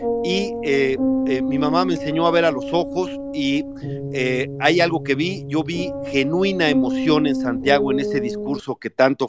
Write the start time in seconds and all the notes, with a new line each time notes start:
0.00 A#3
0.97 C4
1.92 C#4
3.82 C#3
5.74 C#4
6.65 C4
7.65 G#3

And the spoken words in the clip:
y eh, mi mamá me enseñó a ver a los ojos y hay algo que vi, yo vi genuina emoción en Santiago en ese discurso que tanto